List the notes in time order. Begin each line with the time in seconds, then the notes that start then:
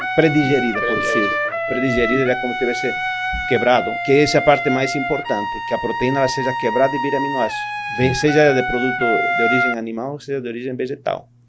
0.00 F#5
0.74 D5
1.51 E5
2.25 F#5
3.73 F5
5.24 A#5
7.49 G#5
8.27 F#5
9.00 F5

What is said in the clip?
predigerida, por É ia falar. predigerida já como tivesse quebrado, que essa é a parte mais importante, que a proteína ela seja quebrada e vire aminoácido, Ve- seja de produto de origem animal, seja de origem vegetal.